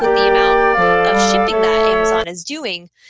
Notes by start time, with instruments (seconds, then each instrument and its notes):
0.00 bassoon A#3, clarinet G4, oboe D5, flute G5
0.73 bassoon F3, clarinet A4, flute F5
1.11 bassoon G3
1.47 bassoon A3, oboe C#5, flute E5